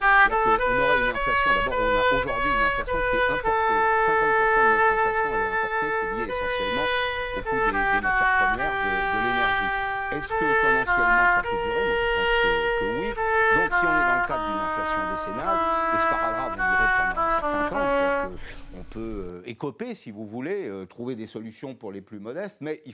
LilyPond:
\new Staff \with { instrumentName = "oboe" } { \time 4/4 \tempo 4 = 105 g'8 a'8 b'4 cis''4 b'4 | cis''4 b'4 a'2~ | a'2. b'4~ | b'4 a'8 g'8 fis'4 g'4~ |
g'2 a'4 f'4 | ais'2. a'4 | f'4 dis'2 e'4~ | e'4 fis'4 e'8 d'8 cis'4 | }